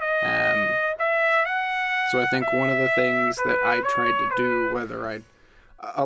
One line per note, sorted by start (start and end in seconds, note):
0.00 0.95 D#5
0.99 1.45 E5
1.45 2.40 F#5
2.40 3.35 E5
3.37 3.83 B4
3.83 4.30 C#5
4.30 4.78 B4